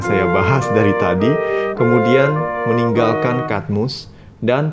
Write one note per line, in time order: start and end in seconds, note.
0.00 0.61 F3
0.00 1.17 F4
0.00 0.60 A4
0.00 0.60 F5
0.60 1.19 A#3
0.60 1.77 A#4
0.60 1.18 D5
1.17 1.47 A3
1.17 1.75 G4
1.17 1.77 D#5
1.47 1.75 G3
1.75 2.33 A3
1.75 2.94 F4
1.75 2.34 C5
1.75 2.34 F5
2.34 2.93 A#3
2.34 3.50 A#4
2.34 2.92 D5
2.93 3.51 D#3
2.93 3.54 F#4
2.93 3.53 D#5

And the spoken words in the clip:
saya bahas dari tadi, kemudian meninggalkan Katmus dan